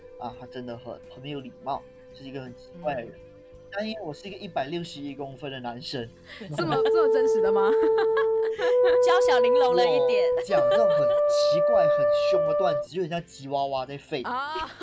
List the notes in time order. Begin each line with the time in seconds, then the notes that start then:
0.00 B4
6.71 A4
8.59 B4
10.48 D5